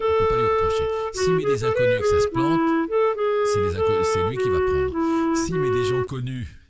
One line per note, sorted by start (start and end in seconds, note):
0.00 1.13 A4
1.14 1.41 F#4
1.41 1.56 G#4
1.60 1.75 A4
1.75 1.99 B4
1.99 2.28 G#4
2.31 2.88 E4
2.88 3.15 A4
3.15 3.72 G#4
3.75 4.32 A4
4.32 4.90 F#4
4.90 5.48 E4
5.48 6.06 F#4